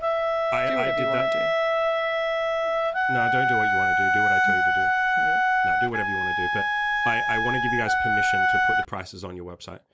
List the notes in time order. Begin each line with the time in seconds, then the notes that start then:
0.00 E5
2.93 F#5
5.92 G#5
7.86 F#5